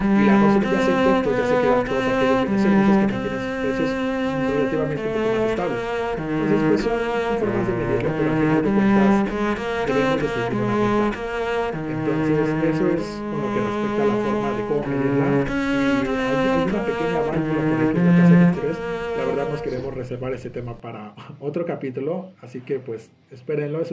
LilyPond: \new Staff \with { instrumentName = "cello" } { \time 4/4 \tempo 4 = 97 g4 c'4 b4 c'4 | g4 c'2. | a4 ais4 dis4 ais4 | ais,4 dis4 g4 gis8 ais8 |
c'8 ais8 gis4 ais4 dis4~ | dis4 gis2. | cis4 cis'4 c'4 ais4 | dis4 f4 ais2 | }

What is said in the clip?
Y la no subyacente, pues ya se quedan todos aquellos bienes y servicios que mantienen sus precios relativamente un poco más estables. Entonces, pues son, son formas de medirlo, pero al final de cuentas debemos de seguir una meta. Entonces, eso es con lo que respecta a la forma de cómo medirla. Y hay, hay, una pequeña válvula por ahí que es la tasa de interés. La verdad nos queremos reservar ese tema para otro capítulo, así que pues espérenlo, es